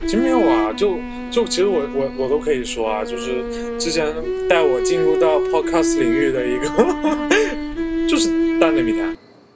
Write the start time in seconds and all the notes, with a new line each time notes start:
0.02 E4
0.71 B3
2.84 A#3
4.22 F#4
5.62 E4
6.35 D4
7.76 E4